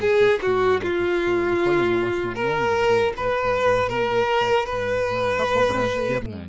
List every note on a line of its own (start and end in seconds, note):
0.00 0.39 G#4
0.41 0.80 F#4
0.82 2.35 F4
2.35 3.13 A#4
3.16 3.89 B4
3.89 4.65 A#4
4.65 6.21 B4